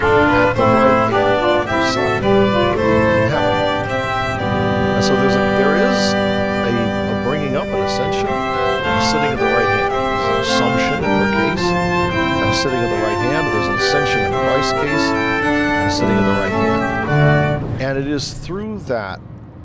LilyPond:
<<
  \new Staff \with { instrumentName = "violin" } { \time 4/4 \tempo 4 = 109 a'8 b'8 c''4 d''4 e''4 | d''4 c''4 d''4 e''4 | d''1~ | d''2. e''4 |
f''4 g''4 e''4 f''4 | g''4 a''4 g''4 a''4~ | a''4 g''4 e''4 a''8 g''8 | fis''4 e''2 d''4 | }
  \new Staff \with { instrumentName = "oboe" } { \time 4/4 f'4 e'4 d'4 g'8 a'8 | b'4 a'4 g'2~ | g'1~ | g'2 b'4 c''4~ |
c''4 d''4 c''2 | ais'4 c''2. | d''2 c''8. ais'16 a'4~ | a'4 b'4 a'8 g'8 fis'4 | }
  \new Staff \with { instrumentName = "saxophone" } { \time 4/4 d'4 c'4 g'8 f'8 e'8 fis'8 | g'8 f'8 e'4 d'4 c'4 | b1~ | b2 g'2 |
a'4 g'2 c'4 | d'8 e'8 f'4 e'4 f'4~ | f'4 g'2 e'4 | d'2 cis'4 a4 | }
  \new Staff \with { instrumentName = "double bass" } { \time 4/4 d'4 a4 b4 c'4 | g4 a4 b4 c'4 | g1~ | g2. c'8 b8 |
a4 b4 c'8 ais8 a4 | g4 f4 c'4 f'8 e'8 | d'8 c'8 b4 c'4 cis'4 | d'4 g4 a4 d4 | }
>>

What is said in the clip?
at the right hand of her Son in heaven. And so there's a there is a, a bringing up an ascension and a sitting at the right hand. There's an assumption in her case, and a sitting at the right hand. There's an ascension in Christ's case, and a sitting at the right hand. And it is through that